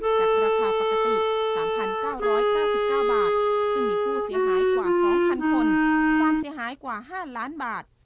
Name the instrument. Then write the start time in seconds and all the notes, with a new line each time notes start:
clarinet
0.00 A4
2.19 G#4
4.30 F#4
4.82 F4
5.37 D#4